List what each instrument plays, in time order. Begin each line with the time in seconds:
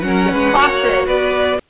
0.00 cello F#3, viola C#4, violin A#4 F#5
0.31 cello G#3, violin B4
0.54 cello A#3, viola F#4, violin C#5
1.05 cello B3, violin B4 D5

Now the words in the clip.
the process,